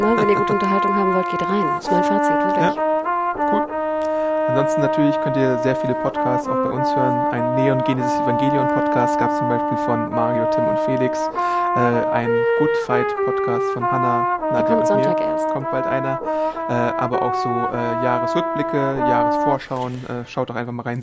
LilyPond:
\new Staff \with { instrumentName = "trombone" } { \time 4/4 \tempo 4 = 98 f'2. d'4~ | d'8 dis'8 f'8 d'8 dis'2~ | dis'2 d'8 c'8 d'4 | dis'4 d'2.~ |
d'8 dis'2 f'4 dis'8 | ais'4 gis'8 g'4 f'4 dis'8~ | dis'4. e'4 dis'8 e'4 | fis'4 e'2 d'4 | }